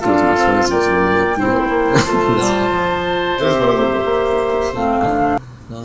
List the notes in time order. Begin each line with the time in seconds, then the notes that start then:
0.00 D4 F4 A4 F5
0.36 C4
0.69 A#3 D5 G5
1.38 C4 E4 C5
1.69 A#3
2.04 A3 F4 A5
2.39 G3
2.70 F3
3.39 C4 G4 E5
3.74 C3
4.04 A#3
4.73 A3 C4 F5
5.07 D4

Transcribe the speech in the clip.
que los masones y los Illuminati. Bro, No, bro. Eso es para otro podcast. Sí, no. no